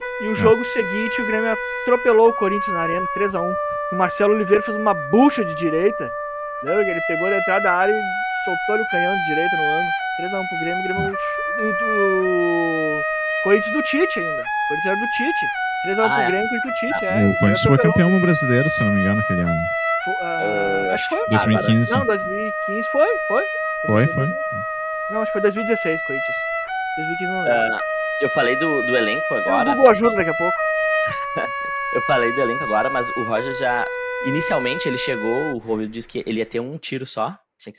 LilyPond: \new Staff \with { instrumentName = "trumpet" } { \time 4/4 \tempo 4 = 54 b'2 cis''4 d''4~ | d''2 e''4 fis''4 | g''4 fis''4 d''4 dis''4~ | dis''4 gis''4 fis''4 e''4 |
dis''4. e''8 fis''4 dis''4~ | dis''2. e''4 | fis''4 dis''2 e''8 dis''8 | cis''2 b'2 | }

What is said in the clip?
E o jogo seguinte, o Grêmio atropelou o Corinthians na arena, 3x1. E o Marcelo Oliveira fez uma bucha de direita. Lembra que ele pegou na entrada da área e soltou o canhão de direita no ângulo. 3x1 pro Grêmio. O Grêmio. O, o Corinthians do Tite ainda. Corinthians era do Tite. 3x1 Ah, pro é. Grêmio, Corinthians do Tite. Ah, é. o Corinthians foi campeão brasileiro, se não me engano, aquele ano. Fo- ah, Ah, acho que foi. Ah, agora- 2015. Não, 2015 foi, foi. Foi, foi. Não, acho que foi 2016, Corinthians. 2015 não lembro. Ah, eu falei do, do elenco É, o agora. Google ajuda daqui a pouco. Eu falei do elenco agora, mas o Roger já. Inicialmente ele chegou, o Romildo disse que ele ia ter um tiro só, tinha que